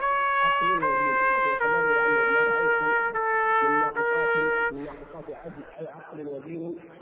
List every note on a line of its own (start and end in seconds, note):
0.00 0.79 C#5
0.81 1.59 C5
1.59 3.14 A#4
3.14 3.93 A4
3.95 4.74 A#4